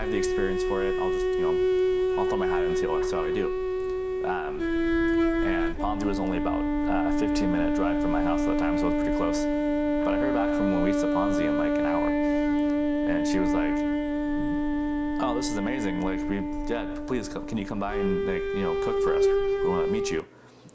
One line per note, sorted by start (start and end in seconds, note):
0.01 4.58 F#4
4.58 5.74 E4
5.77 17.88 D4
17.89 20.20 G4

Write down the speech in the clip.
have the experience for it. I'll just, you know, I'll throw my hat in and see, how I do. Um, and Ponzi was only about a 15 minute drive from my house at the time, so it was pretty close. But I heard back from Luisa Ponzi in like an hour, and she was like, "Oh, this is amazing! Like, we yeah, please come, can you come by and like you know cook for us? We want to meet you."